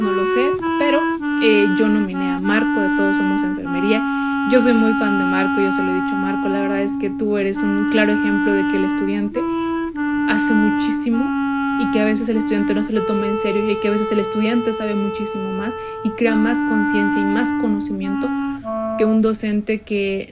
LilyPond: \new Staff \with { instrumentName = "clarinet" } { \time 4/4 \tempo 4 = 100 fis'4 e'4 d'4. cis'8 | d'2 cis'2~ | cis'1~ | cis'8 d'2. e'8~ |
e'8 d'2 cis'4.~ | cis'8 d'4 a'2~ a'8~ | a'2. d'4~ | d'2 cis'4 a4 | }